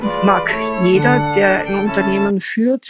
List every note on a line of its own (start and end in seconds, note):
0.00 0.48 G#3
0.00 0.47 F4
0.00 0.46 B4
0.00 0.48 D5
0.46 0.93 A3
0.46 0.92 E4
0.46 2.29 A4
0.46 0.94 C#5
0.92 1.39 D3
0.92 1.83 D4
0.92 1.63 F#5
1.39 1.84 D4
1.65 1.86 G5
1.85 2.31 C#4
1.85 2.31 E4
1.85 2.31 A5